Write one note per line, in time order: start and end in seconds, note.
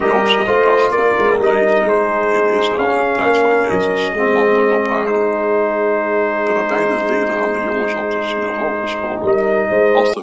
0.00 0.46 G3
0.00 0.45 G4
0.00 0.46 A#4
0.00 0.91 D#5
0.46 0.91 A3
0.46 1.39 F4
0.46 0.92 C5
0.91 1.14 A#3
0.91 1.84 A#4
0.91 1.37 D5
1.17 1.39 G#3
1.39 1.84 G3
1.39 2.77 D#4
1.39 1.88 D#5
1.84 2.76 G#3
1.84 3.23 G#4
1.84 2.77 C5
2.77 4.16 C#4
2.77 3.22 C#4
2.77 3.69 F5
3.22 3.68 A#3
3.22 4.13 A#4
3.69 4.12 F#3
3.69 5.06 D#5
4.12 9.20 G#3
4.12 5.07 C4
4.12 9.20 G#4
5.06 10.14 D#4
5.06 9.21 C5
9.22 9.69 G3
9.22 9.68 A#4
9.22 10.14 D#5
9.69 10.14 G#3
9.69 10.14 C5